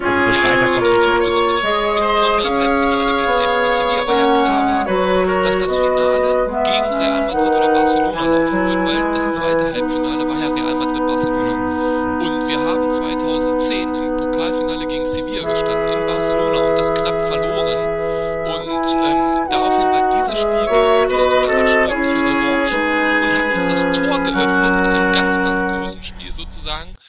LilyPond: <<
  \new Staff \with { instrumentName = "flute" } { \time 4/4 \tempo 4 = 74 cis''2 dis''4 f''4~ | f''4 fis''4 cis''4 dis''4 | e''4 fis''4 gis''2 | fis''1~ |
fis''2. e''4~ | e''2. gis''4 | fis''4 e''4 dis''4 cis''4 | b'2 ais'2 | }
  \new Staff \with { instrumentName = "oboe" } { \time 4/4 gis'4 ais'8 cis''4 c''8 cis''4~ | cis''2 b'8 ais'8 b'4~ | b'1~ | b'1~ |
b'1~ | b'1~ | b'4. cis''8 b'8 a'8 gis'4~ | gis'2 fis'2 | }
  \new Staff \with { instrumentName = "clarinet" } { \time 4/4 f'2 gis'2~ | gis'4 cis'4 fis'2 | b8 cis'8 dis'4 e'2 | dis'1~ |
dis'2. gis'4~ | gis'2. e'4 | fis'4 gis'8 fis'4. e'4 | dis'4 cis'2. | }
  \new Staff \with { instrumentName = "bassoon" } { \time 4/4 cis'8 c'8 ais4 gis4 cis'4 | b4 ais8 gis8 fis4 b4 | gis4 dis4 e8 fis8 gis8 e8 | b1~ |
b2. e4~ | e2. e'4 | dis'4 gis8 ais8 b8 c'8 cis'4 | gis4 f4 fis2 | }
>>